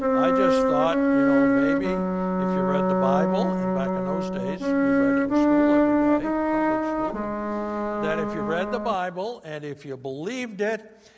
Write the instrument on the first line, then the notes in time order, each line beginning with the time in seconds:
bassoon
0.00 C4
0.88 C#4
1.83 F#3
4.59 C#4
5.28 D4
6.21 D#4
7.12 G#3